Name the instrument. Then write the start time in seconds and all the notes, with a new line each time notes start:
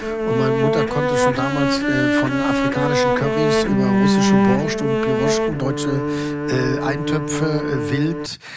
cello
0.00 A3
0.88 B3
1.36 C#4
1.80 D4
2.27 C#4
2.73 B3
3.19 A3
3.67 G3
4.59 A3
5.53 D3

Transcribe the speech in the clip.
Und meine Mutter konnte schon damals äh, von afrikanischen Currys über russische Borscht und Piroschken, deutsche äh, Eintöpfe, äh, wild